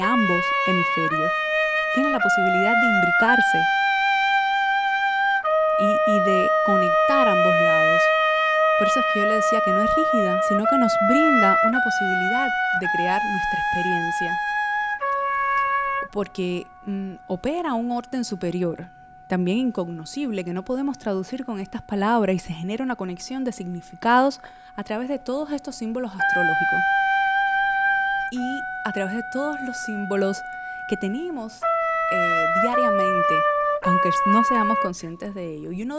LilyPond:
\new Staff \with { instrumentName = "trumpet" } { \time 4/4 \tempo 4 = 55 cis''4 dis''4 f''4 g''4~ | g''4 dis''2.~ | dis''4.~ dis''16 e''4 fis''4 gis''16~ | gis''4.~ gis''16 cis''4 fis''4~ fis''16~ |
fis''1~ | fis''1 | g''2 fis''2~ | fis''4 e''4 d''4 cis''4 | }